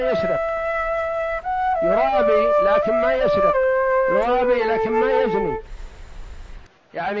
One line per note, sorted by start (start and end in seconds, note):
0.00 1.41 E5
1.42 1.74 F#5
1.74 2.10 E5
2.11 2.81 D5
2.81 3.17 E5
3.19 3.53 D5
3.53 4.24 C5
4.25 4.58 B4
4.58 5.64 A4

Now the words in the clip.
يسرق. يرابي لكن ما يسرق. يرابي لكن ما يزني. يعني